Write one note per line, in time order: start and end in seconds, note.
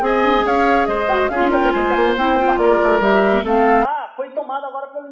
0.00 0.43 C4
0.00 1.07 G#4
0.00 0.45 D#5
0.00 0.46 G#5
0.45 0.87 C#4
0.45 0.88 C#5
0.45 0.86 F5
0.86 1.29 G#3
0.86 1.30 C5
0.86 1.28 D#5
1.08 1.29 F#4
1.28 1.72 C#4
1.28 2.17 F4
1.28 1.50 G#4
1.28 1.49 F5
1.50 1.72 A#4
1.50 1.71 G5
1.71 1.95 G#3
1.71 2.59 C5
1.71 2.14 G#5
1.95 2.16 A#3
2.17 2.57 C4
2.17 2.38 E4
2.17 2.58 G5
2.38 3.01 F4
2.57 2.79 A#3
2.57 3.44 A#4
2.57 3.01 D5
2.82 3.00 A3
3.00 3.42 G3
3.00 3.43 G4
3.00 3.45 E5
3.43 3.85 A3
3.43 3.85 C4
3.43 3.85 A4
3.43 3.85 F5